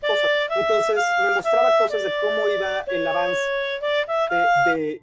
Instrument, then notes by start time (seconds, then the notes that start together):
clarinet
0.02 D5
0.49 E5
0.95 F5
1.43 E5
1.89 D5
2.86 C#5
3.81 D5
4.07 E5
4.28 F5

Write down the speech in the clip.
cosas. Entonces me mostraba cosas de cómo iba el avance de, de,